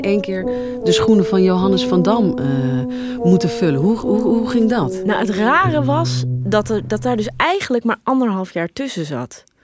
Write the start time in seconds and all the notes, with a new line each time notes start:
0.00 C#4
0.43 B3
0.80 A3
1.61 B3
3.18 A#3
4.03 B3
4.79 F#3
5.64 B2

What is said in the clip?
één keer de schoenen van Johannes van Dam uh, moeten vullen. Hoe, hoe, hoe ging dat? Nou, het rare was dat, er, dat daar dus eigenlijk maar anderhalf jaar tussen zat.